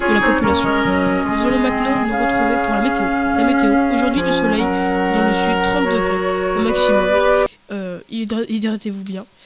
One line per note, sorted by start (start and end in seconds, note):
0.00 0.20 C#4
0.00 0.19 F4
0.00 0.41 G#4
0.00 0.81 C#5
0.20 0.42 C4
0.20 0.40 D#4
0.40 0.62 A#3
0.40 1.65 C#4
0.40 1.25 A#4
0.62 0.83 G#3
0.81 1.23 F#3
0.81 2.06 D#5
1.23 2.07 G#3
1.23 4.57 G#4
1.65 2.07 C4
2.07 3.32 C#3
2.07 5.83 C#4
2.07 4.14 F5
3.34 4.15 C#4
4.14 4.57 F3
4.14 4.56 G#5
4.57 6.66 F#3
4.57 6.65 A#4
4.57 5.82 F#5
5.83 7.08 F#4
5.83 6.67 C#5
6.66 7.46 B3
6.66 7.46 B4
6.66 7.46 D5
7.10 7.46 G4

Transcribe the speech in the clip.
de la population. Nous allons maintenant nous retrouver pour la météo. La météo, aujourd'hui du soleil dans le sud, 30 degrés au maximum. Euh, hydra- Hydratez-vous bien.